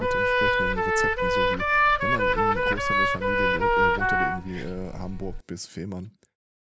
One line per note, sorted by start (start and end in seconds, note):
0.00 0.76 B4
0.76 1.16 A4
1.16 1.57 B4
1.59 1.99 D5
1.99 2.18 C#5
2.18 2.36 B4
2.36 2.55 A4
2.55 2.75 B4
2.76 3.16 C#5
3.20 3.59 B4
3.59 3.99 A#4
3.99 4.39 F#4